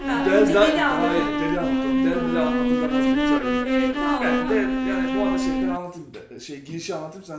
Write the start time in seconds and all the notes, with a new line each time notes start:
0.00 C#4
0.57 D4
1.59 C4
2.13 B3
2.89 C4
3.14 D4
3.41 B3
3.66 C4
3.94 D4
4.20 B3
4.45 C4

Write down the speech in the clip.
Ha, Del, önce del, deli anlatalım. hayır, deli anlatalım. Del bile hatırlamaz bu hikayeyi. Ee, tamam Ben ama del, yani bu arada şey ben anlatayım, şey girişi anlatayım sen